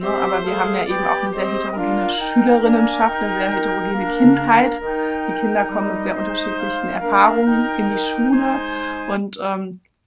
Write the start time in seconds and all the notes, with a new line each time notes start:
0.00 C4 G4 C5 E5
0.42 A3 G#4 F5
0.84 B3 G4 D5 G5
1.32 C4 C5 D#5
1.72 D4 F4 A#4 F5
2.16 D#4 G5
2.60 A#3 D4 G#5
3.04 D#4 G5
3.50 D#3
3.92 A#3 D4 F5
4.80 D#3 D#4 G5
5.68 G3 D#5
6.15 G#3 C5
6.58 F5
6.99 A#3 D4 A#4
7.45 D#4 G5
7.88 D#3
8.31 G#3 C5 G#5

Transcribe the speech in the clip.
Ne? Aber wir haben ja eben auch eine sehr heterogene Schülerinnenschaft, eine sehr heterogene Kindheit. Mhm. Die Kinder kommen mit sehr unterschiedlichen Erfahrungen in die Schule und ähm,